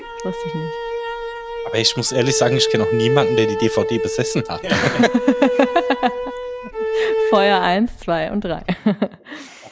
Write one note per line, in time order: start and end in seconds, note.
0.00 2.05 A#4
2.05 4.63 A4
4.65 6.71 B4
6.71 7.74 A4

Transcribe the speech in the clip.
Das wusste ich nicht. Aber ich muss ehrlich sagen, ich kenne auch niemanden, der die DVD besessen hat. Feuer 1, 2 und 3.